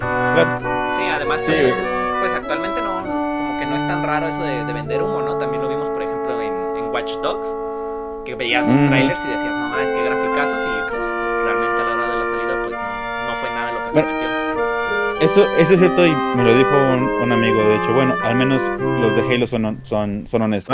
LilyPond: <<
  \new Staff \with { instrumentName = "oboe" } { \time 4/4 \tempo 4 = 99 fis'4 b'4 cis''4 d''4 | e''4 fis''2. | e''1~ | e''2 fis''2~ |
fis''4 f''4 d''2~ | d''4 f''2 g''4 | f''4 g''4 dis''4 d''4 | c''4 d''2 c''4 | }
  \new Staff \with { instrumentName = "trumpet" } { \time 4/4 d'4 fis'4 cis''4. b'8 | a'1~ | a'1~ | a'1 |
c''2 ais'2~ | ais'4 d''2 dis''4 | d''2~ d''8 c''8 b'4 | c''2 b'4 g'4 | }
  \new Staff \with { instrumentName = "saxophone" } { \time 4/4 b4 d'4 fis'2 | e'4 d'2. | cis'1~ | cis'2 d'2 |
c'2 f'2~ | f'4 ais'2.~ | ais'4 b'4 g'4.~ g'16 f'16 | dis'8 f'16 g'16 gis'4 g'8 f'8 e'4 | }
  \new Staff \with { instrumentName = "tuba" } { \time 4/4 b,4 b4 ais4 b4 | cis'4 d'4 d2 | a1~ | a2 d'2 |
a2 ais2~ | ais2. dis'4 | ais8 gis8 g4 c'4 g4 | gis8 g8 f4 g4 c4 | }
>>